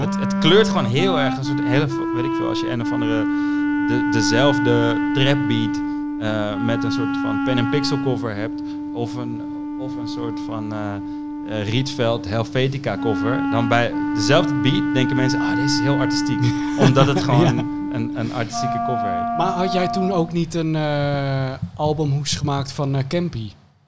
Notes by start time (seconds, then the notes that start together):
0.00 G3
0.93 C4
1.40 D4
1.86 E4
2.78 D4
6.48 C#4
8.29 D4
12.93 C#4
13.87 D4
18.49 A#3